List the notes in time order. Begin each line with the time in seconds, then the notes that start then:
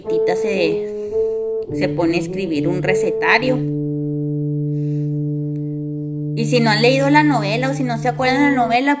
0.04 A3
0.55 G#3
1.10 A3
1.69 D3
1.99 E3
2.27 F#3
2.54 D3
2.85 A3
3.40 D3
8.22 B3